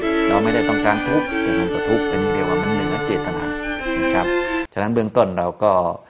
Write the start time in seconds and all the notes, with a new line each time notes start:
0.00 C#4 E4 A4 E5
0.42 D4 F#5
0.85 B3 B4 G5
1.25 C#4 E4 A4
1.68 D4 F#5
2.14 D3
3.40 D4
3.61 G5
3.79 C4 E4 C5
4.23 F4 A5
4.46 E4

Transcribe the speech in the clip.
เราไม่ได้ต้องการทุกข์แต่มันก็ทุกข์อันนี้เรียกว่ามันเหนือเจตนานะครับฉะนั้นเบื้องต้นเราก็